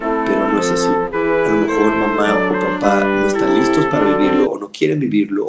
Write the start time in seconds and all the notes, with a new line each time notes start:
0.00 A3 C4 E4 A4
0.55 F3 A4
1.09 E3 E4 G#4 B4
1.65 A3 A4 C5
2.23 F#3 D4 D5
2.52 C5
2.81 G3 G4 B4
3.34 C3 E4 A4
3.92 D3 D4 F#4
4.19 C4